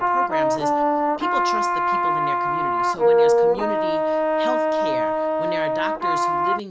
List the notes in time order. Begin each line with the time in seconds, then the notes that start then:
0.00 F4
0.29 D#4
0.59 D4
1.20 F4
2.98 A#3
3.59 D#4
6.00 F4